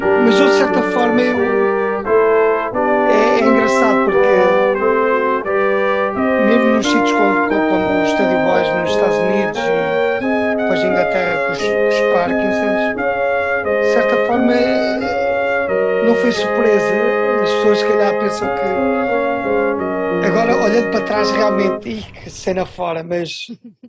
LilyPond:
<<
  \new Staff \with { instrumentName = "trumpet" } { \time 4/4 \tempo 4 = 88 ais'4 d''2 c''4 | d''4 e''4 d''4 c''4 | d''4 dis''4 f''4 g''4~ | g''4 gis''4 g''4 gis''8 fis''8 |
f''4 dis''4 gis''4 f''4 | dis''4 fis''4 f''4 dis''4~ | dis''2. f''4~ | f''4 dis''2. | }
  \new Staff \with { instrumentName = "horn" } { \time 4/4 g'4 a'4 ais'4 a'4 | g'2.~ g'8 fis'8 | b'4 c''4 ais'2 | c''2 cis''4 dis''4~ |
dis''8 cis''8 c''4 dis''4 cis''4 | c''4 dis''4 cis''2 | c''2. cis''4~ | cis''8 c''8 ais'2 gis'8 fis'8 | }
  \new Staff \with { instrumentName = "trombone" } { \time 4/4 d'2 g'4 e'4 | d'4 c'4 b4 c'4 | g'2 f'4 dis'4~ | dis'2 ais'4 gis'4~ |
gis'1~ | gis'2. ais'4 | gis'1 | cis'2. c'4 | }
  \new Staff \with { instrumentName = "tuba" } { \time 4/4 g4 fis4 g4 a4 | b4 c'4 g4 a4 | g4 c'4 d'4 dis'8 d'8 | c'8 ais8 gis4 ais4 c'4 |
cis'4 gis4 c'4 cis'4 | gis4 c'4 cis'4 fis4 | gis2. cis'8 c'8 | ais8 gis8 fis8 f8 fis4 gis4 | }
>>